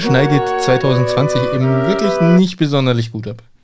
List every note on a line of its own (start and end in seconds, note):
0.00 0.80 A#3
0.00 1.60 F#4
0.00 1.19 C#5
0.00 0.83 F#5
0.80 1.60 B3
0.80 1.60 D5
1.19 1.59 B4
1.60 2.00 C#4
1.60 2.39 G4
1.60 2.02 A#4
1.60 2.39 E5
2.00 2.39 B3
2.00 2.39 B4